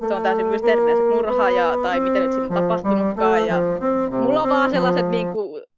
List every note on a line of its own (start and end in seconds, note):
0.00 0.61 A3
0.61 1.24 A#3
1.26 1.89 B3
1.90 2.49 C4
2.49 2.80 F3
2.83 3.15 G3
3.15 3.47 A3
3.48 3.79 F3
3.79 4.09 C4
4.09 4.41 C3
4.42 4.72 C4
4.72 5.35 F3